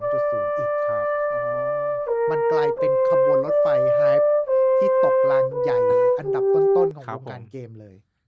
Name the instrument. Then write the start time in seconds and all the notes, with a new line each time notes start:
horn
0.00 D5
2.07 A#4
2.77 C5
3.46 D5
4.47 C5
5.51 B4
6.23 G4